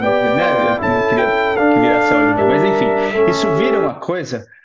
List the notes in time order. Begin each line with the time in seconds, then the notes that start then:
0.00 B3 G4 D5 G5
0.40 F4
0.78 C#4 E4 A4 A5
1.17 G5
1.56 D4 F5
2.36 G3 A#4 E5
3.11 A3 C#4 A4
3.53 G4